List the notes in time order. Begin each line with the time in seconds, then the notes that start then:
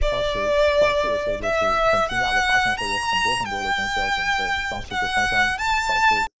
0.01 D5
1.42 E5
2.08 F#5
2.77 A#5
3.45 G5
4.90 F#5
5.58 A5